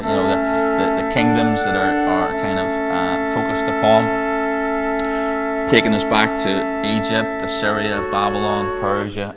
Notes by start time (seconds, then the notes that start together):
0.00 A3 C#4 A4 E5
1.14 D4 F#5
2.24 A3 C#4 E5
7.91 F#4 C#5